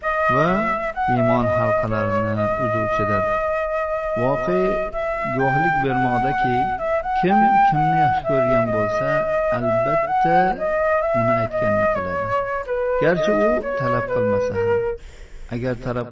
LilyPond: \new Staff \with { instrumentName = "flute" } { \time 4/4 \tempo 4 = 128 dis''4 e''4 fis''8 e''8 dis''4 | cis''4 dis''2.~ | dis''2~ dis''8 e''4 g''8~ | g''8 fis''2 e''8 fis''8 g''8~ |
g''8 fis''4 e''4 dis''4.~ | dis''8 e''4 fis''4 dis''4 e''8~ | e''8 dis''4 cis''4. b'4 | dis''4 cis''4 b'4 ais'4 | }